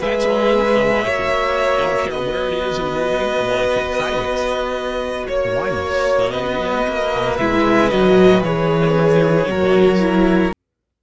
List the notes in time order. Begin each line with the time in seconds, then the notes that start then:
0.00 G#3 G#4 B4 E5
1.03 A#3 F#4 C#5
2.10 B3 B4 D#5
5.27 A#3 C#5
6.30 B3 B4 D#5
6.87 A#3
7.37 G#3 E4 E5
7.89 F#3 F#4 D#5
8.41 E3 G#4 C#5
9.46 F#3 F#4 A#4
9.99 E4